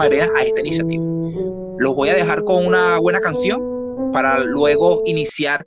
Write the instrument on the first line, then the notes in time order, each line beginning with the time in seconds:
tuba
0.00 A3
0.66 E3
1.34 F#3
1.99 G#3
2.65 A3
3.31 B3
3.97 C4
4.28 B3
4.64 A3